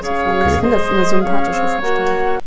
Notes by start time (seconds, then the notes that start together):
0.00 C#3 G#4 C#5 F5
0.61 G#3 C5 D#5
1.20 C#4 C#5 F5
1.51 C4
1.81 A#3 F#4 F#5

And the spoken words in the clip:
zu finden. Okay. Ich finde das eine sympathische Vorstellung.